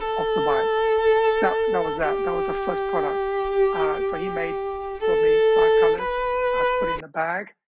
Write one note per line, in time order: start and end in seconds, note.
0.00 2.00 A4
2.02 5.00 G4
5.00 5.98 A4
5.98 6.98 B4